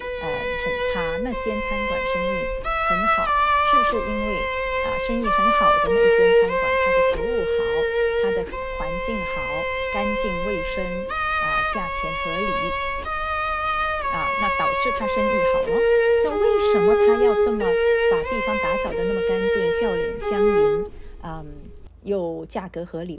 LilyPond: \new Staff \with { instrumentName = "viola" } { \time 4/4 \tempo 4 = 92 b'2 c''2 | e''4 d''4 c''2 | d''4 ais'4 c''4 ais'4~ | ais'4 c''2.~ |
c''4 dis''4 cis''2 | dis''4. cis''4. c''4 | ais'4 gis'2 ais'4 | c''4 ais'2 gis'4 | }